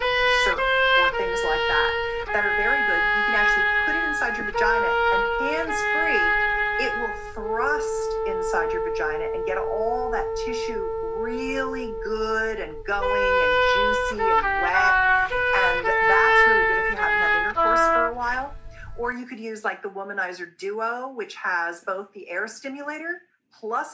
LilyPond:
\new Staff \with { instrumentName = "oboe" } { \time 4/4 \tempo 4 = 106 b'4 c''4 ais'2 | gis'1 | ais'2 gis'2~ | gis'4 a'2.~ |
a'1~ | a'2. b'4~ | b'4 a'8 g'8 fis'4 b'4 | a'2 gis'4 e'4 | }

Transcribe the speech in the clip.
Surf or things like that, that are very good. You can actually put it inside your vagina and hands free it will thrust inside your vagina and get all that tissue really good and going and juicy and wet. And that's really good if you haven't had intercourse for a while. Or you could use like the Womanizer Duo, which has both the air stimulator plus